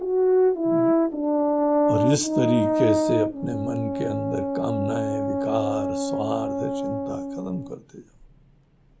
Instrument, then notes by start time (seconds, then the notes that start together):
horn
0.00 F#4
0.55 E4
1.12 D4
2.21 D#4
3.32 C#4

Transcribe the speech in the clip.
और इस तरीके से अपने मन के अंदर कामनाएँ, विकार, स्वार्थ, चिंता खत्म करते जाओ।